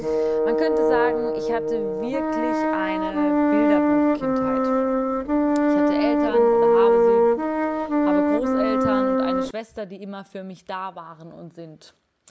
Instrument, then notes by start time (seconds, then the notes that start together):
bassoon
0.00 D#3
2.10 D#4
3.13 D4
4.19 C4
5.26 D4
6.31 A#3
7.36 D#4
7.89 D4
8.41 C4